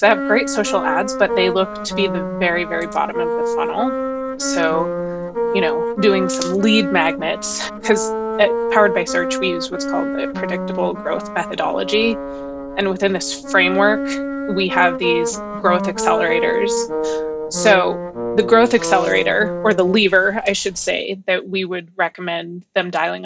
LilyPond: \new Staff \with { instrumentName = "bassoon" } { \time 4/4 \tempo 4 = 96 cis'4 c'4 ais8 gis8 fis4 | gis4 ais4 c'4 cis'8 f8~ | f8 ais4 c'4 cis'4 gis8~ | gis8 a4 ais4 c'4 cis'8~ |
cis'8 fis4 gis4 cis4.~ | cis4. cis'2 c'8 | ais8 gis8 g8 a8 ais4 dis4 | f4 ais,4 e4 f4 | }